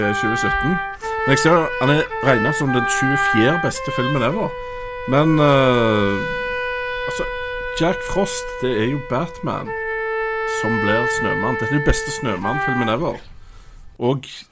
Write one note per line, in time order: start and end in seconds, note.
0.00 0.96 G4
1.01 1.54 A4
1.54 2.09 B4
2.09 2.64 A4
2.66 3.74 G4
3.74 4.29 C5
4.29 9.65 B4
9.65 12.41 A4
12.41 12.96 G4